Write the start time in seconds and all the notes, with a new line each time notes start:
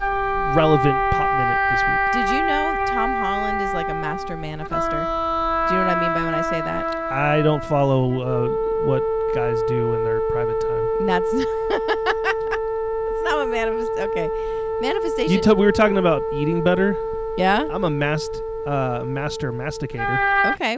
0.00 G4
4.69 E4
8.21 A4
19.97 G4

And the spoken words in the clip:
relevant pop minute this week. Did you know Tom Holland is like a master manifester? Do you know what I mean by when I say that? I don't follow uh, what guys do in their private time. And That's not what manifest. Okay, manifestation. You t- we were talking about eating better. yeah. I'm a mast uh, master masticator. Okay.